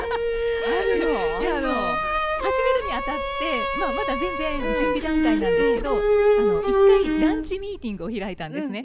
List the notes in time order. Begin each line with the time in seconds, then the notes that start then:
0.00 A#4
1.63 D#5
2.40 C5
2.80 C#5
4.59 B4
5.02 D#4
5.41 A#4
5.85 G#4
6.63 G4
7.03 D#4